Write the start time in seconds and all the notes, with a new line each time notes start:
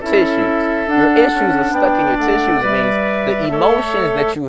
0.00 C#4 E4 A4 E5
0.87 D4 F#5
1.34 C#4
1.71 B3 D5 G5
2.17 A3 F#5
2.60 G3 B4 E5
3.48 A3 A4 C#5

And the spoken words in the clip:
tissues. Your issues are stuck in your tissues means the emotions that you